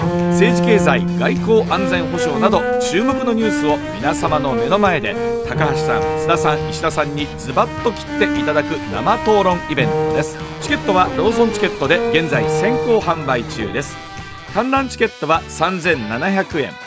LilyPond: \new Staff \with { instrumentName = "double bass" } { \time 4/4 \tempo 4 = 141 f1 | c'4 b8 a8 b4 c'4 | d'4 dis'8 d'8 c'8 ais8 gis4 | ais4 dis2.~ |
dis2 dis'4 d'4~ | d'4 dis'2 dis4~ | dis4 dis'8 d'8 c'8 ais8 gis4 | ais4 dis2. | }